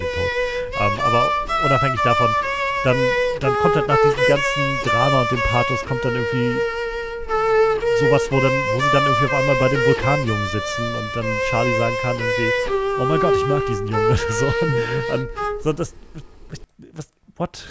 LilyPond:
\new Staff \with { instrumentName = "viola" } { \time 4/4 \tempo 4 = 123 b'4. cis''8 d''4 e''4 | d''4 cis''4 b'4 gis'4 | a'8 b'8 cis''4 d''4 cis''4 | ais'2. a'4 |
ais'4 c''4 d''4 c''4 | ais'8 c''8 d''2 c''4~ | c''4 b'4 g'2~ | g'8 a'8 ais'2~ ais'8 gis'8 | }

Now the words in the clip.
den Tod. Ähm, aber unabhängig davon, dann, dann kommt halt nach diesem ganzen Drama und dem Pathos kommt dann irgendwie sowas, wo dann, wo sie dann irgendwie auf einmal bei dem Vulkanjungen sitzen und dann Charlie sagen kann irgendwie, oh mein Gott, ich mag diesen Jungen. so, und, und, so das, was, what?